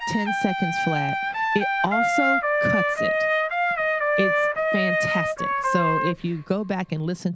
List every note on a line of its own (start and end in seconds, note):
0.00 0.26 A#5
0.26 1.33 G5
1.33 1.60 A5
1.60 1.87 G5
1.90 2.42 F5
2.42 2.95 D5
2.96 3.49 D#5
3.50 3.76 F5
3.76 4.00 D#5
4.00 4.54 D5
4.55 5.35 D#5
5.37 5.63 C#5
5.63 6.17 C5